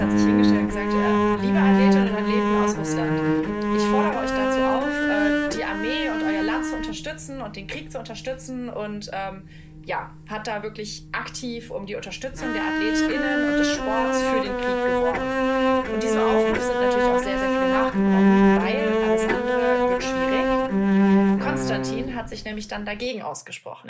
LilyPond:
\new Staff \with { instrumentName = "cello" } { \time 4/4 \tempo 4 = 87 gis,4 gis4 g4 gis4 | dis4 gis4 c'4 d'4 | dis'2 dis2~ | dis1~ |
dis2 dis'4 d'4 | c'4 b4 c'4 a4 | b4 c'4 g4 a4 | b4 c'4 g4 c4 | }